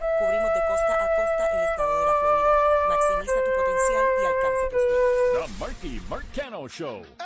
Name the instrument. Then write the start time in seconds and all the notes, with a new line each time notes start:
flute
0.00 E5
1.77 D5
3.26 C5
4.71 B4